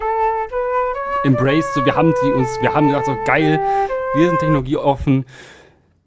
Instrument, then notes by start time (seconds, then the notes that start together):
flute
0.00 A4
0.50 B4
0.93 C#5
1.32 D5
1.46 C#5
1.94 B4
2.38 A4
3.39 G4
3.88 C5